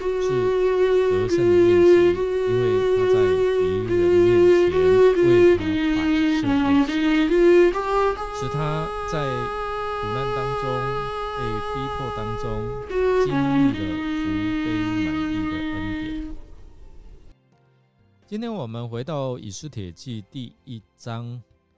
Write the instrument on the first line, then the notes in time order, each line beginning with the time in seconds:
viola
0.00 F#4
1.29 F4
2.14 F#4
3.89 F4
4.71 F#4
5.15 F4
5.59 D#4
6.43 C#4
6.87 D#4
7.29 F4
7.73 G4
8.16 G#4
12.90 F#4
13.29 C#4
13.73 D#4